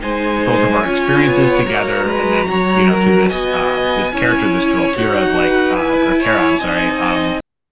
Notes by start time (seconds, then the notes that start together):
0.00 G#3 D#4 C5 G#5
0.82 C#4 F4 C#5
1.25 B3
1.65 A#3 F#4 A#5
2.04 G#3 B4
2.48 F#3 C#5
2.89 A#4
3.29 B3 D#5 G#5
4.12 C#4 E4 C#5
4.95 D#4 F#4 F#5
5.38 B4
5.76 E4 G#5
6.19 C#5
6.59 C4 D#4 D#5